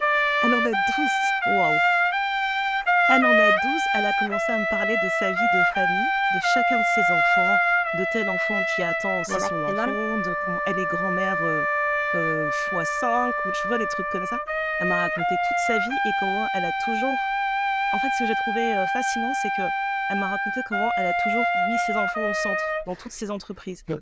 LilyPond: \new Staff \with { instrumentName = "trumpet" } { \time 4/4 \tempo 4 = 84 d''4 g''4 f''4 g''4 | f''8 dis''8 g''4 e''4. f''8 | g''4 f''2 e''4~ | e''4 d''2.~ |
d''1~ | d''16 dis''4 f''4 g''4.~ g''16~ | g''1~ | g''4 f''2 dis''4 | }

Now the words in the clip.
Elle en a 12. Waouh elle en a 12, elle a commencé à me parler de sa vie de famille, de chacun de ses enfants, de tel enfant qui attend aussi son enfant, de comment elle est grand-mère euh, euh, fois 5, ou tu vois, des trucs comme ça. Elle m'a raconté toute sa vie et comment elle a toujours... En fait, ce que j'ai trouvé euh, fascinant, c'est que elle m'a raconté comment elle a toujours mis ses enfants au centre dans toutes ses entreprises.